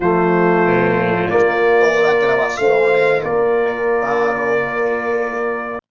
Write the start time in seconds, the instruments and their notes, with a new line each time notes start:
0.00 tuba F3, trombone A3, horn F4, trumpet C5
1.29 trombone A#3, tuba A#3, trumpet D5
1.92 trombone F4, horn A#4
2.57 tuba A3, horn C5, trumpet F5
3.23 tuba A#3, horn A#4, trumpet D5